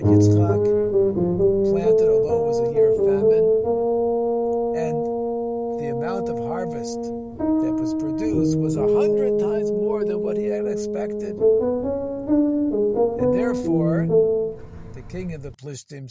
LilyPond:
\new Staff \with { instrumentName = "tuba" } { \time 4/4 \tempo 4 = 132 gis,4 gis4 g8 f8 g4 | a4 ais4 a8 g8 a4 | ais1~ | ais1~ |
ais16 dis'2 dis4 gis8.~ | gis1~ | gis4 a8 b8 cis'4 d'4 | gis8 ais8 b4 e4 a4 | }